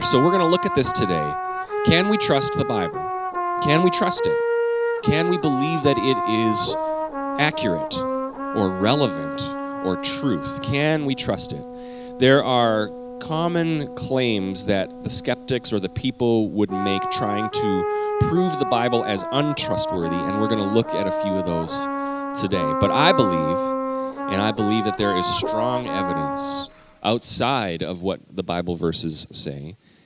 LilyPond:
\new Staff \with { instrumentName = "trombone" } { \time 4/4 \tempo 4 = 72 f'4 fis'4 gis'4. fis'8 | f'4 ais'4 gis'8 fis'8 f'4 | dis'8 cis'8 dis'8 c'8 cis'2~ | cis'4 b2.~ |
b1 | fis'4 gis'4 fis'4 e'8 dis'8 | cis'4 dis'4 cis'4 c'4~ | c'4 cis'8 fis'8 f'8 dis'8 cis'4 | }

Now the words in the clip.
So we're going to look at this today. Can we trust the Bible? Can we trust it? Can we believe that it is accurate or relevant or truth? Can we trust it? There are common claims that the skeptics or the people would make trying to prove the Bible as untrustworthy, and we're going to look at a few of those today. But I believe, and I believe that there is strong evidence outside of what the Bible verses say